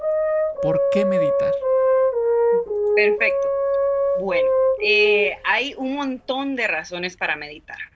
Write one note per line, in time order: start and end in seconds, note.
0.00 0.53 D#5
0.55 1.60 C#5
1.60 2.12 C5
2.12 2.65 A#4
2.66 3.18 G#4
3.18 4.24 C#5
4.27 4.78 C5
4.78 5.31 G#4